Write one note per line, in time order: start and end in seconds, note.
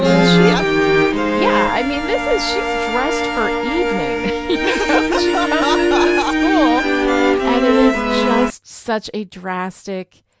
0.00 0.57 F3
0.00 0.28 C4
0.00 0.59 G#4
0.00 0.57 F5
0.32 0.59 D4
0.57 1.12 D#3
0.57 1.73 D#4
0.57 1.14 G4
0.57 1.13 G5
1.12 1.69 G#3
1.12 1.70 C5
1.12 4.53 F5
1.69 4.52 A#3
1.69 4.52 D4
1.69 6.81 A#4
4.52 5.09 D#4
4.52 5.10 D#4
4.52 5.10 G5
5.09 6.22 D4
5.09 5.37 F4
5.09 5.95 A#5
5.40 5.66 D#4
5.66 6.23 F4
5.95 6.23 G#5
6.22 6.79 D#4
6.22 6.82 D#4
6.22 7.07 G5
6.81 7.37 B3
6.81 7.39 D4
6.81 7.66 G4
7.07 7.35 F5
7.38 7.93 C4
7.38 7.94 C4
7.38 8.50 E5
7.66 7.93 A4
7.93 8.50 G#3
7.93 8.50 B3
7.93 8.50 B4